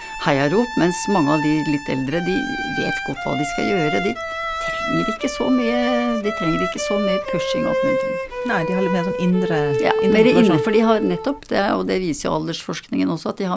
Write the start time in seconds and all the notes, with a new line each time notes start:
0.00 A5
2.10 G5
3.15 F5
4.15 E5
5.19 D5
6.23 E5
6.77 D5
7.24 C5
8.30 B4
9.32 A4